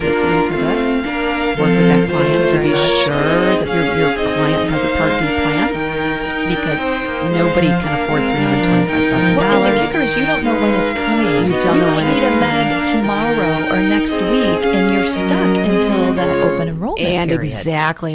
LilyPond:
<<
  \new Staff \with { instrumentName = "violin" } { \time 4/4 \tempo 4 = 115 ais'4 f''2.~ | f''4 cis''4 dis''4 f''4 | dis''4 f''2 g''4~ | g''2 f''2~ |
f''4 g''4 f''4 g''4 | f''2 dis''4 f''4~ | f''4 g''2 dis''4 | f''4 dis''2 cis''4 | }
  \new Staff \with { instrumentName = "violin" } { \time 4/4 f'2 ais'4 a'4 | c''4 ais'4 gis'2~ | gis'4 c''4 ais'2~ | ais'4 c''2 ais'4~ |
ais'1 | b'4 ais'8 gis'8 fis'4 b'4 | ais'2. gis'4~ | gis'4 ais'4 gis'8 fis'8 f'4 | }
  \new Staff \with { instrumentName = "viola" } { \time 4/4 d'4 c'4 d'4 c'4 | f'2 dis'4 cis'4 | dis'2 d'4 dis'4~ | dis'2. d'8 c'8 |
d'4 dis'4 ais4 dis'4~ | dis'4 d'4 dis'2 | d'4 dis'2. | cis'2 c'4 gis4 | }
  \new Staff \with { instrumentName = "cello" } { \time 4/4 ais4 a4 ais4 f4 | a4 ais4 c'4 cis'4 | c'4 ais8 gis8 ais4 dis4 | dis'8 d'8 c'8 ais8 gis8 f8 ais8 gis8 |
g8 f8 dis8 f8 dis8 d8 dis4 | gis4 ais4 b8 ais8 gis4 | ais4 dis4 dis'4 c'4 | cis'4 fis4 gis4 cis4 | }
>>